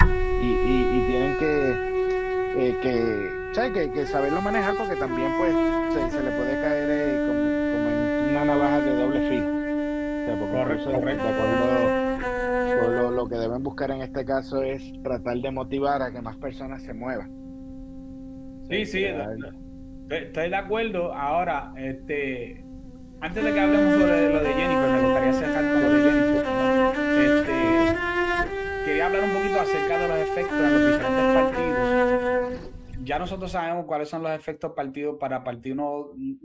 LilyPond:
\new Staff \with { instrumentName = "cello" } { \time 4/4 \tempo 4 = 59 fis'1 | g'4 e'4 d'2~ | d'2. c'4 | b4 c'2.~ |
c'1~ | c'2. d'4 | c'4 d'4 c'8 d'8 e'8 f'8 | g'2 d'8 c'8 b4 | }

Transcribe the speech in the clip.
y, y, tienen que, que, ¿sabes? Que, saberlo manejar porque también pues se, le puede caer como, como en una navaja de doble filo. O sea, porque incluso de acuerdo pues lo, lo, que deben buscar en este caso es tratar de motivar a que más personas se muevan. Sí, sí, estoy de acuerdo. Ahora, este, antes de que hablemos sobre lo de Jennifer, me gustaría cejar con lo de Jennifer, ¿verdad? Este, quería hablar un poquito acerca de los efectos en los diferentes partidos. Ya nosotros sabemos cuáles son los efectos partidos para Partido Nuevo,